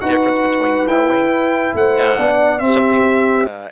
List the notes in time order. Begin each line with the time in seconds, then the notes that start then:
0.00 D#4 F#4 B4 F#5
0.86 E4 G5
1.73 A3 C5 F#5
2.16 B3 D4 D5
2.59 C4 E5
2.65 G4